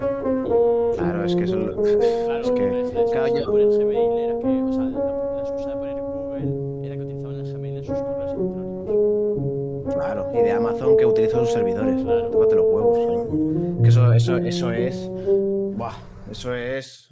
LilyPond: \new Staff \with { instrumentName = "tuba" } { \time 4/4 \tempo 4 = 122 cis'8 c'8 ais4 f4 fis8 gis8 | ais4 b4 ais4 gis4 | ais4 c'4 cis'2~ | cis'4 cis2. |
cis'4 fis4 gis4 cis4 | cis'4 ais4 a4 ais4 | c'8 ais8 a4 ais4 dis8 f8 | ais,4 f4 fis4 g4 | }